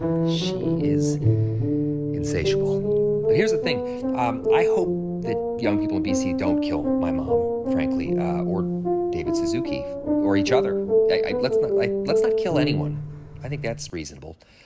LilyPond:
\new Staff \with { instrumentName = "tuba" } { \time 4/4 \tempo 4 = 149 e4 fis8 e8 d4 a,4 | d2 g4 gis4 | a4 b4 c'4 a4 | f4 ais4 dis'4 c'4 |
d'4 c'4 ais4 c'4 | f2 f'4 e'4 | cis'4 d'4 g4 a4 | b8 a8 g4 a4 d4 | }